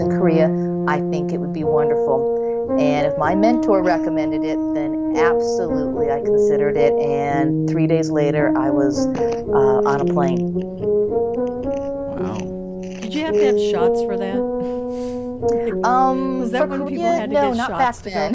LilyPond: \new Staff \with { instrumentName = "tuba" } { \time 4/4 \tempo 4 = 111 f2. ais4~ | ais4 c'8 cis'8 dis'2~ | dis'4. ais4 c'8 ais8 gis8~ | gis8 ais4 dis2 dis'8 |
d'8 c'8 ais8 gis4 f4 fis8 | gis8 ais8 b8 cis'4 fis4.~ | fis8 gis4 ais4 b4.~ | b8 ais8 fis2. | }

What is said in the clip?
in Korea. I think it would be wonderful. And if my mentor recommended it, then absolutely I considered it. And three days later, I was uh, on a plane. wow. Did you have to have shots for that? Um, Was that for when people Korea? had to no, get not shots back to go then.